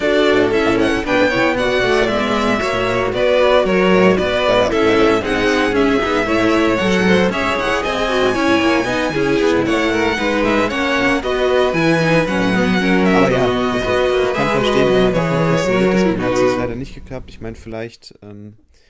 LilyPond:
<<
  \new Staff \with { instrumentName = "violin" } { \time 4/4 \tempo 4 = 115 d''4 e''8 fis''8 g''4 fis''4 | e''2 d''4 cis''4 | d''4 e''4 fis''4 e''4~ | e''4 fis''4 e''8 fis''8 gis''4~ |
gis''2~ gis''8 fis''4. | e''8 fis''4 dis''4 gis''4 fis''8~ | fis''4 e''8 dis''2 e''8 | dis''4 cis''2 b'4 | }
  \new Staff \with { instrumentName = "violin" } { \time 4/4 a'2 b'8 cis''8 d''4~ | d''4 cis''4 b'4 ais'4 | b'4 a'4 gis'2 | cis''4. c''8 cis''4 dis''4 |
cis''4 dis''8 gis'4 cis''8 ais'8 b'8~ | b'8 cis''4 b'2~ b'8~ | b'8 ais'4 fis'4 b'4.~ | b'2 ais'4 fis'4 | }
  \new Staff \with { instrumentName = "viola" } { \time 4/4 fis'4 e'4 d'8 e'8 fis'4 | b4 fis'2.~ | fis'4 e'4 dis'4 cis'8 dis'8 | e'4 a'4 gis'4. fis'8 |
e'4 dis'8 e'2 dis'8~ | dis'8 cis'4 fis'4 e'8 dis'8 cis'8 | b8 cis'4 b4 fis'4 gis'8 | fis'4 gis'4 fis'8. e'16 dis'4 | }
  \new Staff \with { instrumentName = "cello" } { \time 4/4 d'4 cis'4 b4. a8 | gis4 ais4 b4 fis4 | b4 cis'4 c'4 cis'8 b8 | a4 fis4 cis'8 e'8 c'4 |
cis'8 ais8 b8 cis'8 b8 a4 gis8~ | gis8 ais4 b4 e4 fis8~ | fis4. b,4 b8 ais8 gis8~ | gis8 fis8 e4 fis4 b,4 | }
>>